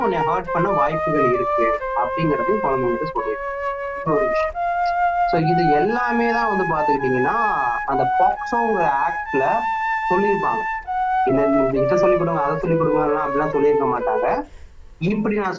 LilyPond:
\new Staff \with { instrumentName = "flute" } { \time 4/4 \tempo 4 = 133 ais'4 c''8 d''8 dis''4 d''4 | c''2. cis''4~ | cis''4 dis''4 f''2 | fis''4 gis''2 a''8 gis''8~ |
gis''4. fis''4 gis''4.~ | gis''8 a''2.~ a''8 | fis''4 e''4 d''4 cis''4 | b'4 cis''4 a'4 b'4 | }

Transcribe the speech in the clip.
உன்னை ஹர்ட் பண்ண வாய்ப்புகள் இருக்கு அப்படிங்கிறதையும் குழந்தைங்கிட்ட சொல்லியிருக்கு இது ஒரு விஷயம். ஸோ இது எல்லாமே தான் வந்து பார்த்துக்கிட்டிங்கன்னா அந்த பாக்ஸோங்கிற ஆக்டில் சொல்லியிருப்பாங்க. இந்த இந்த இதை சொல்லி கொடுங்க அதை சொல்லி கொடுங்கலாம் அப்படிலாம் சொல்லியிருக்க மாட்டாங்க. இப்படி நான்